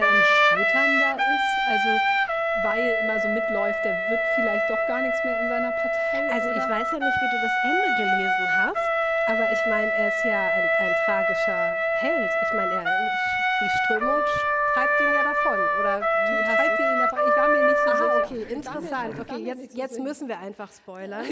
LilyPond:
\new Staff \with { instrumentName = "trumpet" } { \time 4/4 \tempo 4 = 105 d''4 e''4 g''2 | e''1~ | e''1~ | e''16 fis''2. e''8.~ |
e''1~ | e''2~ e''8 fis''4.~ | fis''8 d''2.~ d''8 | e''2 d''2 | }